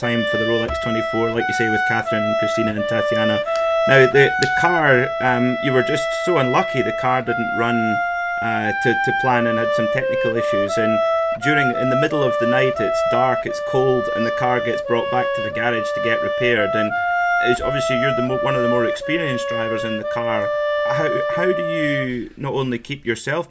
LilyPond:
\new Staff \with { instrumentName = "clarinet" } { \time 4/4 \tempo 4 = 87 d''4 e''4 fis''4 e''4 | d''4 e''4 fis''4 e''4~ | e''2~ e''8 f''4.~ | f''8 g''4 d''4 c''8 d''8 e''8~ |
e''8 f''8 e''8 d''4 e''4 d''8~ | d''4. cis''4 d''4. | e''8 f''4 e''4 d''4 cis''8~ | cis''4 d''2. | }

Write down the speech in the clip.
time for the Rolex 24, like you say with Katherine and Christina and Tatiana. Now the the car, um, you were just so unlucky. The car didn't run uh, to to plan and had some technical issues. And during in the middle of the night, it's dark, it's cold, and the car gets brought back to the garage to get repaired. And it's obviously you're the mo- one of the more experienced drivers in the car how how do you not only keep yourself